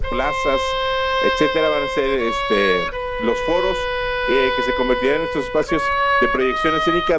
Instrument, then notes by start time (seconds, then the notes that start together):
oboe
0.03 C5
2.18 C#5
2.92 B4
5.67 C#5
6.39 D#5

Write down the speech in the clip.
plazas, etcétera. Van a ser este, los foros eh, que se convertirán en estos espacios de proyección escénica